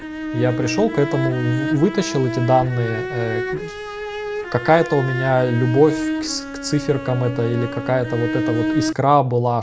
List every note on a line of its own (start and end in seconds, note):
0.00 0.87 D#4
0.87 1.31 E4
1.31 1.76 D#4
1.76 2.65 E4
2.66 3.56 F#4
3.57 4.44 G#4
4.44 5.33 F4
5.34 6.23 D#4
6.26 8.03 C#4
8.03 8.93 D#4